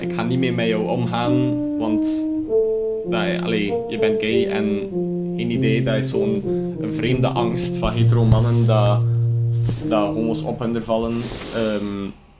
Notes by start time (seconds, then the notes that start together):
0.00 F3
1.23 D4
1.82 D#4
2.48 A3
3.04 F3
3.68 A#3
3.97 A3
4.29 G3
4.91 F3
5.53 C3
6.11 G3
6.45 F3
6.74 D#3
7.05 C3
7.34 F3
7.95 A#2
9.80 D#3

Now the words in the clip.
ik ga niet meer met jou omgaan, want dat, allee, je bent gay en geen idee, dat is zo'n vreemde angst van hetero mannen dat, dat homo's op hun vallen. Ehm,